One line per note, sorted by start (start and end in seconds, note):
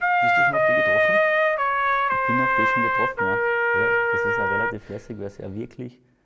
0.00 0.52 F5
0.52 1.57 D#5
1.57 2.09 C#5
2.09 3.15 C5
3.17 4.76 A#4